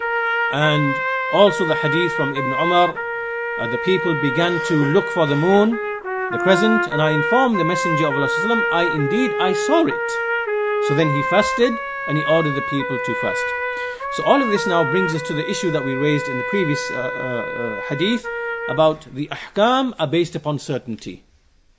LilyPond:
\new Staff \with { instrumentName = "trumpet" } { \time 4/4 \tempo 4 = 102 ais'4 c''4. ais'4. | c''4 ais'2.~ | ais'4.~ ais'16 gis'8 fis'8 f'4 ais'16~ | ais'8. c''4 ais'4. gis'8.~ |
gis'8. ais'4 gis'4 c''4 cis''16~ | cis''4.~ cis''16 b'2 cis''16~ | cis''8. ais'4 b'2~ b'16~ | b'2. ais'4 | }